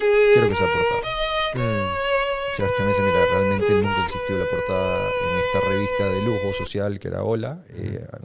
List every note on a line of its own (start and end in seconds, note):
0.00 0.50 G#4
0.50 1.01 A#4
1.03 1.54 D#5
1.56 2.59 C#5
2.59 3.59 B4
3.59 3.83 G#4
3.83 4.08 A#4
4.10 6.66 B4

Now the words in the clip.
quiero que sea portada. Mm. Y Sebastián me dice, mira, realmente nunca existió la portada en esta revista de lujo social que era Hola, eh,